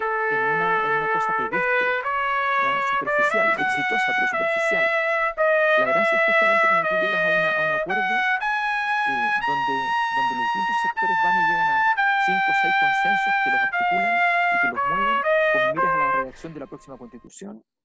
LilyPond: \new Staff \with { instrumentName = "trumpet" } { \time 4/4 \tempo 4 = 118 a'2. b'4 | cis''2 d''8 e''8 fis''4~ | fis''8 e''2 dis''4 e''8~ | e''4. dis''2 fis''8~ |
fis''8 gis''2 ais''4.~ | ais''4. a''2 g''8~ | g''2. f''4~ | f''4 cis''4 dis''4 c''4 | }